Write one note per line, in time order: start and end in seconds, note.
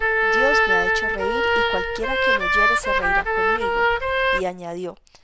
0.00 1.18 A4
1.18 1.99 A#4
2.03 2.39 C5
2.39 2.79 D5
2.83 3.01 C5
3.01 3.21 G4
3.25 3.59 A4
3.59 3.99 A#4
4.00 4.41 C5